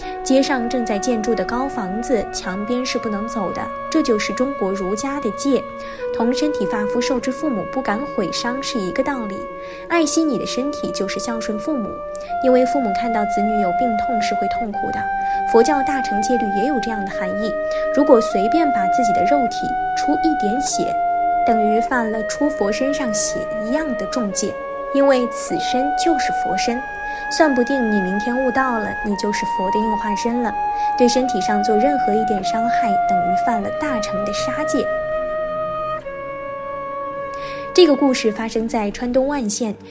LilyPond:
\new Staff \with { instrumentName = "flute" } { \time 4/4 \tempo 4 = 50 fis'2 cis''2~ | cis''4 b'4 cis''2~ | cis''16 d''2 f''4.~ f''16~ | f''16 g''2 dis''4 f''8.~ |
f''16 fis''4 f''4 dis''4.~ dis''16~ | dis''16 cis''4 fis''4 gis''4.~ gis''16~ | gis''16 ais''4 gis''8. fis''4 f''4 | dis''2 cis''2 | }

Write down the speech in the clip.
街上正在建筑的高房子，墙边是不能走的，这就是中国儒家的戒，同身体发肤受之父母不敢毁伤是一个道理。爱惜你的身体就是孝顺父母，因为父母看到子女有病痛是会痛苦的。佛教大乘戒律也有这样的含义，如果随便把自己的肉体出一点血。等于犯了出佛身上血一样的重戒，因为此身就是佛身，算不定你明天悟道了，你就是佛的应化身了。对身体上做任何一点伤害，等于犯了大乘的杀戒。这个故事发生在川东万县，